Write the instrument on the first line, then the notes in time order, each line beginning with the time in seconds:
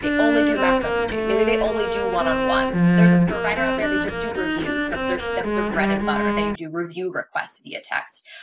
cello
0.02 D4
0.56 C4
0.81 A#3
1.11 A3
1.66 A#3
2.19 C4
2.72 F3
3.30 A#3
3.56 C4
3.81 D4
4.09 A#3
4.35 D#4
4.64 D4
4.94 C4
5.19 A#3
5.43 G#3
5.75 G3
6.00 G#3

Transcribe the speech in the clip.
They only do mass messaging. Maybe they only do one-on-one. There's a provider out there, they just do reviews. That's their, that's their bread and butter. They do review requests via text.